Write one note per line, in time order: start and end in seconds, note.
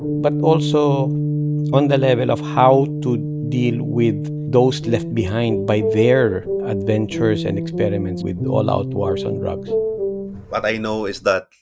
0.00 4.82 D3
4.82 5.14 E3
5.14 5.46 F#3
5.47 5.78 G3
5.78 6.43 A3
6.45 7.09 G3
7.10 7.71 E3
7.71 8.36 F3
8.39 9.01 C3
9.01 9.66 G3
9.67 9.97 A3
9.97 10.29 G3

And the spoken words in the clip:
but also on the level of how to deal with those left behind by their adventures and experiments with all out wars on drugs. What I know is that